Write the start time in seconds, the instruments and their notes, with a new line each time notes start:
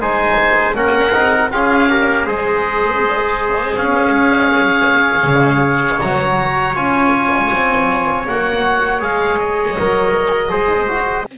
0.00 double bass G#3, trombone D#4, trumpet C5, oboe G#5
0.74 double bass A#3, trombone C#4, trumpet A#4, oboe F#5
1.13 double bass C4, trombone D#4
1.51 double bass C#4, trombone F4, trumpet G#4, oboe F5
1.89 trombone G4, trumpet A#4
2.25 double bass G#3, trombone G#4, trumpet C5, oboe D#5
3.75 double bass C#4, trumpet C#5, oboe F5
5.23 double bass C#3
6.00 double bass F#3, trombone F#4, oboe A#5
6.75 double bass C#4, trombone F4, oboe G#5
7.52 double bass C4
8.27 double bass A#3, trombone F#4, oboe F#5
9.00 double bass G#3, trombone G#4, oboe F5
9.38 oboe D#5
9.78 double bass F#3, trombone A#4
10.48 double bass G#3, trombone G#4, trumpet C5
10.87 trombone F#4